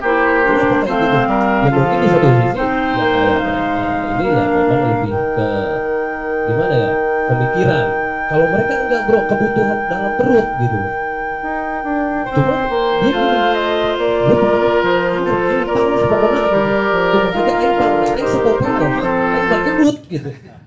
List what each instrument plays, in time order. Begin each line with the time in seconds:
0.00 bassoon A#3, clarinet E4, oboe G4, flute C5
0.43 clarinet D4
0.85 bassoon A3, clarinet C4, oboe C5, flute F5
1.27 bassoon G3, oboe A#4
1.69 bassoon F3, clarinet F4, oboe A4
2.55 bassoon C4, clarinet D#4, oboe C5, flute G5
2.99 bassoon A#3
3.38 bassoon G#3, flute F5
4.22 bassoon A#3, clarinet D4, oboe A#4
5.08 bassoon D#3, clarinet D#4, flute G5
11.42 bassoon D#4
11.83 bassoon D4
12.24 bassoon C4, oboe C5
12.69 bassoon A#3
13.09 bassoon A3, clarinet F4, flute F5
13.54 flute D#5
13.97 bassoon A#3, flute D5
14.35 oboe A#4
14.82 bassoon F3, flute C5
15.24 oboe A4
15.66 bassoon A#3, oboe A#4, flute D5
16.07 bassoon A3
16.50 bassoon G3, clarinet G4
16.91 bassoon F3
17.31 bassoon D#3, clarinet F4, flute F5
17.75 bassoon D3
18.18 bassoon D#3, clarinet G4, flute C5
18.60 bassoon C3, clarinet D#4, oboe A4
18.80 oboe G4
19.01 bassoon F3, clarinet C4, oboe A4
19.47 clarinet F4
19.65 clarinet D#4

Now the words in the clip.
Kenapa kayak gitu? Ya mungkin di satu sisi ya kayak mereka ini ya memang lebih ke gimana ya pemikiran. Kalau mereka enggak bro kebutuhan dalam perut gitu loh. Cuman dia gini, gue pokoknya angger aing pang lah pokoknya gitu. Kumaha aing pang, dah aing sapopoe mohak, aing make but gitu.